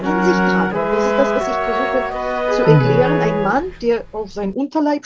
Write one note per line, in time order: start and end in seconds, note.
0.00 0.70 F#3
0.00 0.71 C#4
0.00 0.74 A#4
0.00 0.73 F#5
0.71 1.41 G#3
0.71 1.39 G#4
0.71 1.42 B4
0.71 2.09 E5
1.39 2.12 A#3
1.39 2.43 F#4
1.39 2.12 C#5
2.09 2.81 B3
2.09 3.53 B4
2.09 2.79 D#5
2.48 2.63 G#4
2.63 2.79 A4
2.79 3.51 E3
2.79 3.49 G#4
2.79 3.53 C#5